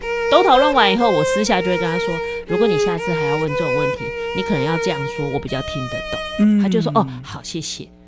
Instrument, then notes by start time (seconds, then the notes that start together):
violin
0.01 A#4
0.50 C5
0.73 A#4
0.98 C5
1.44 A#4
2.48 G#4
2.97 A#4
3.47 B4
3.96 A#4
5.48 D#5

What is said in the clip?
都讨论完以后，我私下就会跟他说，如果你下次还要问这种问题，你可能要这样说，我比较听得懂。嗯，他就说，哦，好，谢谢。